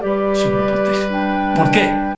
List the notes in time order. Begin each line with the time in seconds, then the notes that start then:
0.00 G3 G4 B4 D5
1.09 D4 G5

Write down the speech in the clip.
se lo protege. ¿Por qué?